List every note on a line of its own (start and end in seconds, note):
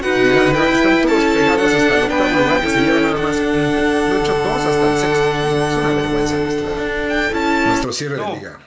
0.00 0.55 D#4
0.00 0.52 F#4
0.00 1.07 B4
0.00 0.53 F#5
0.53 1.07 E4
0.53 1.60 E4
0.53 1.06 G5
1.07 1.59 C#4
1.07 2.09 A4
1.07 1.57 A5
1.57 2.09 D4
1.57 2.62 D4
1.57 2.09 F#5
2.09 2.61 B3
2.09 2.61 B4
2.09 3.13 G5
2.62 3.16 C#4
2.62 3.14 E4
2.62 7.83 A4
3.16 4.21 D4
3.16 7.32 D4
3.16 7.07 F#5
4.21 6.77 D3
6.77 7.29 D4
7.09 7.34 G5
7.32 7.85 C#4
7.32 7.84 E4
7.32 7.85 A5